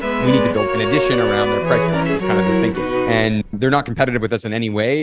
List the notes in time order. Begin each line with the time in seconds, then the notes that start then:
0.00 G#3 B3 B4 E5
0.26 D5
0.53 A#3 F#4 C#5
1.09 B3 D5
1.40 B4
1.60 E3 G#4 C#5
1.89 C#4 A#4 D5
2.05 G#4 E5
2.19 F#3 F#4 A#4 C#5
2.46 E4
2.70 B2 D#4 F#4 B4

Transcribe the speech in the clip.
We need to build an addition around their price point It was kind of the thinking. And they're not competitive with us in any way.